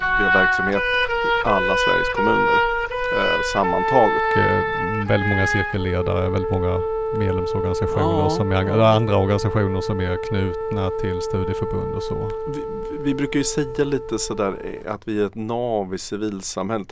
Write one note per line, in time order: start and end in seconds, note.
0.00 0.72 F#4
0.74 1.08 B4
1.08 1.44 A#4
1.46 2.15 B4
2.15 2.88 A#4
2.89 3.62 B4
3.62 5.05 A4
5.05 5.76 G#4
5.76 14.80 A4